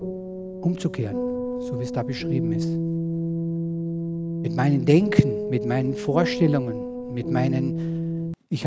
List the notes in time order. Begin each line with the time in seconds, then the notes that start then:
0.00 F#3
1.10 B3
2.19 E3
4.99 G#3
6.11 B3
7.23 E3